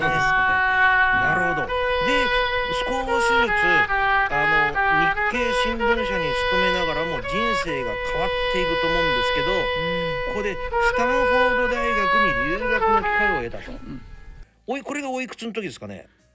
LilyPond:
\new Staff \with { instrumentName = "oboe" } { \time 4/4 \tempo 4 = 143 fis'1 | b'2.~ b'16 ais'8.~ | ais'16 gis'4 g'4 gis'4 g'8.~ | g'16 gis'8 b'4 ais'8 b'4.~ b'16~ |
b'4~ b'16 cis''4 b'4.~ b'16~ | b'1~ | b'4. ais'8 b'2 | cis''2 b'8 a'8 gis'4 | }